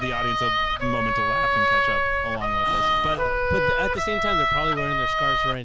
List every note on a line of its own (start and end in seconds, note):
0.00 0.79 D#5
0.79 2.37 C#5
2.40 3.17 D#5
3.17 3.96 B4
3.96 4.75 E5
4.75 5.54 D#5